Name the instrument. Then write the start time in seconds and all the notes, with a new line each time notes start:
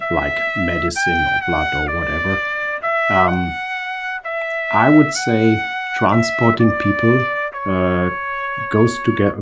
trumpet
0.00 E5
0.94 G5
1.41 F#5
1.87 D5
2.81 E5
3.27 F#5
4.23 E5
5.15 F#5
6.10 E5
6.58 D5
7.52 C#5